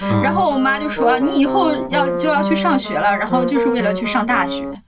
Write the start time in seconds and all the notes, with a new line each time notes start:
0.00 G3
0.49 G#3
0.96 D#3
1.19 C#3
1.42 C3
1.90 F3
2.34 G3
2.83 G#3
3.29 F3
3.53 A#3
3.78 F#3
4.02 G#3
4.26 C#3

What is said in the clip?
嗯然后我妈就说你以后要就要去上学了，然后就是为了去上大学。